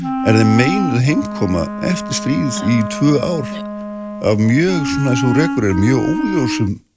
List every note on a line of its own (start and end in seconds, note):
0.00 1.02 C4
1.02 4.64 G#3
4.65 5.65 C#4
5.65 6.68 D#4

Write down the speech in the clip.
er þeim meinuð heimkoma eftir stríð í tvö ár Já. af mjög svona eins og rekur er mjög óljósum